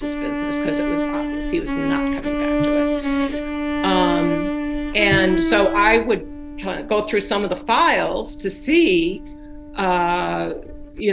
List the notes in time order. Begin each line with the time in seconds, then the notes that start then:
0.01 D4
1.65 C#4
2.23 D4
3.03 C#4
3.31 D4
4.97 E4
6.05 D4